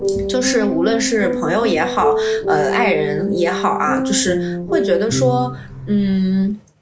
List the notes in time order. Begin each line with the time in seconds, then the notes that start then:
0.00 G3
0.40 C4
1.19 B3
1.61 C4
1.79 B3
2.00 A3
2.43 G3
3.86 C4
4.27 F3
4.68 G3
5.10 C3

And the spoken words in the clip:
就是无论是朋友也好，呃，爱人也好啊，就是会觉得说，嗯，